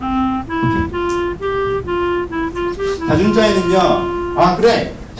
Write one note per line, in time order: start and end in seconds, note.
0.00 0.45 C4
0.46 0.90 E4
0.90 1.36 F4
1.39 1.84 G4
1.84 2.28 F4
2.28 2.51 E4
2.52 2.75 F4
2.75 2.97 G4
2.97 3.20 E4
3.21 4.58 F4